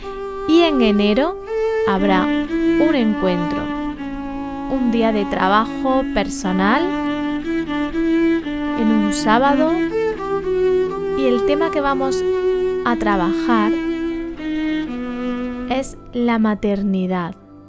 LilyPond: \new Staff \with { instrumentName = "viola" } { \time 4/4 \tempo 4 = 121 g'2. a'4 | d'4 e'4 d'2 | cis'1~ | cis'4 d'2 e'8 d'8 |
e'4 d'2 c'8 e'8 | a'8 g'8 fis'4 g'2 | fis'2 e'2~ | e'4 dis'4 b2 | }